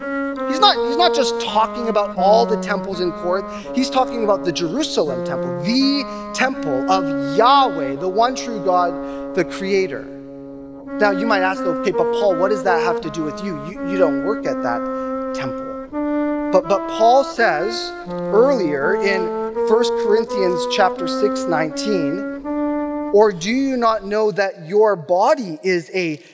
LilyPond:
\new Staff \with { instrumentName = "bassoon" } { \time 4/4 \tempo 4 = 83 cis'8 c'8 ais4 gis4 fis4 | gis4 cis2 f4 | gis4 cis'2 cis4~ | cis2. cis'4 |
c'8 ais8 c'8 ais8 gis4 cis'4 | c'2 d'4 e'4 | f'4 f4 a4 ais4 | b4 c'4 cis'4 d'4 | }